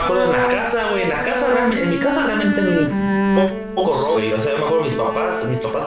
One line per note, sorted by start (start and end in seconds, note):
0.01 0.58 B3
0.58 1.16 A#3
1.17 1.74 B3
1.74 2.31 C#4
2.31 2.90 D4
2.90 3.48 G3
3.49 5.82 A3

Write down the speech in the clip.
acuerdo en la casa, güey, en la casa, en mi casa realmente poco rock, güey. O sea, yo me acuerdo mis papás, mis papás